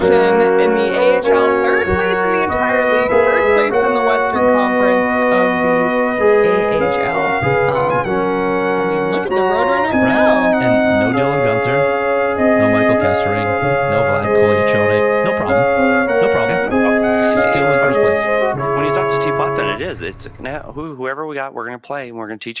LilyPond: <<
  \new Staff \with { instrumentName = "trumpet" } { \time 4/4 \tempo 4 = 97 fis'2 cis''2 | dis''4 e''4 fis''4 dis''4~ | dis''2. f''4~ | f''8 fis''16 gis''16 fis''2 ais''4 |
gis''4 fis''4 f''2 | dis''4 f''2 dis''4~ | dis''4 f''4 fis''4 gis''8 fis''8 | f''4 dis''4 cis''2 | }
  \new Staff \with { instrumentName = "horn" } { \time 4/4 cis'2 fis'4 ais'4 | b'2 cis''4 b'4~ | b'2.~ b'8 ais'8 | b'4 ais'2 cis''4 |
dis''2 cis''2 | dis''4. cis''16 c''16 cis''4 c''4~ | c''4 cis''2 dis''4~ | dis''8 cis''4 c''8 gis'2 | }
  \new Staff \with { instrumentName = "trombone" } { \time 4/4 ais4. b8 cis'4 fis'4~ | fis'4 gis'4 fis'2~ | fis'2 gis'4. fis'8 | gis'8 f'8 cis'2 fis'8 f'8 |
dis'2 gis'2~ | gis'1~ | gis'2 ais'4 gis'4~ | gis'4.~ gis'16 fis'16 e'2 | }
  \new Staff \with { instrumentName = "tuba" } { \time 4/4 fis2 ais4 fis4 | b4 ais8 gis8 ais4 b4~ | b2 gis4 cis'4 | cis4 fis2 fis'4 |
c'2 cis'2 | c'4 cis'4 cis4 gis4~ | gis4 cis'8 c'8 ais4 c'4 | cis'4 gis4 cis2 | }
>>